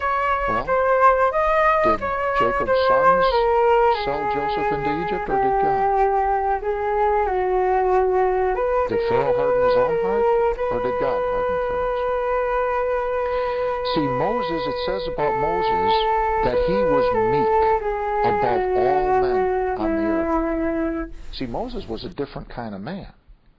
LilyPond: \new Staff \with { instrumentName = "flute" } { \time 4/4 \tempo 4 = 91 cis''4 c''4 dis''4 cis''4 | c''4 ais'4 gis'2 | g'2 gis'4 fis'4~ | fis'4 b'8 ais'8 b'4 ais'4 |
b'1~ | b'2. a'4~ | a'4 b'4 a'4 gis'4 | fis'2 e'2 | }